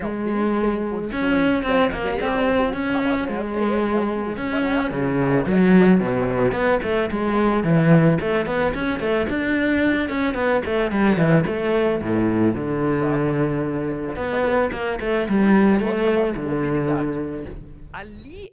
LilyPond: \new Staff \with { instrumentName = "cello" } { \time 4/4 \tempo 4 = 110 gis2 cis'4 c'8 ais8 | c'4 cis'4 gis2 | cis'4 cis4 fis4 b,4 | b8 a8 gis4 e4 a8 b8 |
cis'8 a8 d'4. cis'8 b8 a8 | g8 e8 a4 a,4 d4~ | d2 b4 ais8 a8 | g4 a4 d2 | }